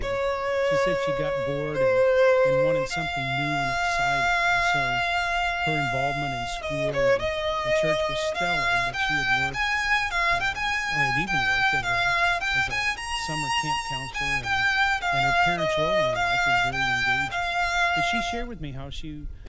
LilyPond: \new Staff \with { instrumentName = "violin" } { \time 4/4 \tempo 4 = 104 cis''2. c''4~ | c''4 f''2.~ | f''2.~ f''8 dis''8 | cis''8 dis''2 f''4 g''8~ |
g''8 gis''4 f''8 g''16 gis''4~ gis''16 g''8~ | g''8 f''4 g''8 gis''8 ais''4.~ | ais''8 gis''8 g''4 f''4 dis''4 | f''4 g''4 f''2 | }